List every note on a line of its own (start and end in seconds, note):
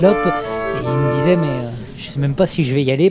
0.00 0.43 D3
0.00 0.62 A4
0.00 0.43 D5
0.00 0.42 F5
0.42 0.83 A2
0.42 0.84 C#5
0.42 0.81 E5
0.62 0.82 G4
0.81 1.65 D3
0.81 1.65 F4
0.81 1.66 A4
0.81 1.63 D5